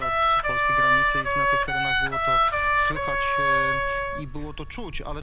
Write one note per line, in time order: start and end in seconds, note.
0.00 0.42 E5
0.43 1.23 D5
1.23 1.66 C#5
1.67 2.09 F#5
2.11 2.51 E5
2.51 2.93 D5
2.94 4.21 C#5